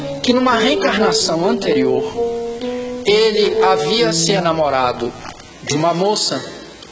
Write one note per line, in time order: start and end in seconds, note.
0.00 0.23 C#4
0.25 0.49 B3
0.50 0.70 A3
0.70 0.93 G3
0.96 1.20 A3
1.20 1.41 F#3
1.41 1.64 G3
1.64 2.11 A3
2.14 2.60 A#3
2.60 3.06 B3
3.06 3.28 F#3
3.28 3.51 G#3
3.52 3.98 A3
3.98 4.44 E3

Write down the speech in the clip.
que numa reencarnação anterior, ele havia se enamorado de uma moça,